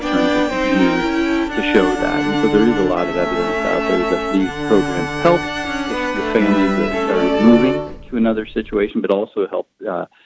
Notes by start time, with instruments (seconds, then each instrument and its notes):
0.00 cello B3, viola D4, violin D5 G5
0.49 cello C4, viola D#4, violin C5
0.77 violin A#4
1.00 cello C#4, viola E4
1.24 violin A4
1.47 cello D4, viola D4, violin F#5
2.01 cello D3
2.96 cello A3, viola C#4, violin E5
4.40 cello D3, viola D4, violin F#5
5.43 cello D4
5.67 cello C#4
5.90 cello B3, violin B4
6.17 cello A3
6.37 cello G3, violin E5
6.89 cello A3, viola C#4, violin A4
7.15 violin D5
7.37 cello D3, viola F#4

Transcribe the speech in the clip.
term they would use to show that. And so there is a lot of evidence out there that these programs help the, the families that are moving to another situation, but also help uh,